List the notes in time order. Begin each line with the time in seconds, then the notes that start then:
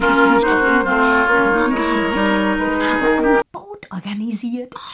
0.00 A#3 C#4 F4 A#4
0.41 D#4 F#4 C5
0.62 C#4
0.84 A3 C4 F4
1.09 C#5
1.27 A#3 C#4
1.51 D#4
1.69 G#3 E4 A#4
2.13 G3 D#4
2.58 G#3 B4
2.79 G#4
2.99 D#3 A#4
3.22 G4
3.30 C#4